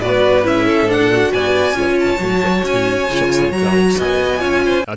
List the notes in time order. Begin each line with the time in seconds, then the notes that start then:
0.00 B3 F#4 B4 D5
0.43 C#4 E4 E5
0.65 A4
0.88 D4 F#5
1.11 F#4
1.32 B3 D5 G#5
1.72 C#4 F4 C#5
1.99 A5
2.19 F#3 F#4
2.63 C#4 G#5
3.08 C#3 F4
3.50 F#3 F#4 A#5
3.97 B3 D#5 G#5
4.38 C#4 F4 C#5
4.65 C5